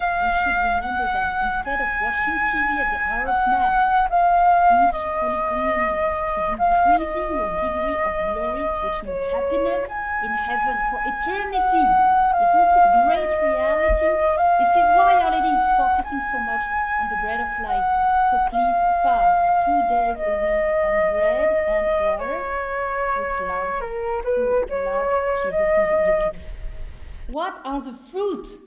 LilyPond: \new Staff \with { instrumentName = "flute" } { \time 4/4 \tempo 4 = 73 f''4 fis''4 gis''2 | fis''4 f''4 dis''2 | f''8 dis''2~ dis''8 cis''4 | gis''2 fis''4 f''4 |
dis''4. f''4 fis''4 gis''8~ | gis''4. fis''4 f''4.~ | f''8 dis''2~ dis''8 cis''4~ | cis''4 ais'8 b'8 cis''4 dis''4 | }